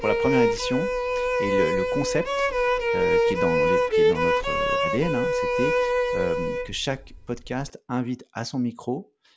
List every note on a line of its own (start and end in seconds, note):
0.00 0.56 A#4
0.58 2.24 B4
2.25 2.51 C#5
2.51 2.79 B4
2.79 3.34 A#4
3.34 3.90 B4
3.90 4.15 A4
4.15 4.42 B4
4.43 4.98 C#5
5.01 6.67 B4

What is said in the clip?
pour la première édition et le le concept, qui est dans les qui est dans notre, ADN, hein, c'était, que chaque podcast invite à son micro,